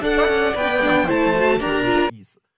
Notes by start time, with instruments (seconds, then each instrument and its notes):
0.00 cello D4, viola A4, violin D5 F#5
0.28 cello C#4
0.55 cello B3, viola B4, violin G5
0.81 viola D4
1.04 cello A3, viola E4, violin C5 A5
1.35 viola F#4
1.59 cello D4, viola G4, violin A#4 A#5
1.84 viola F4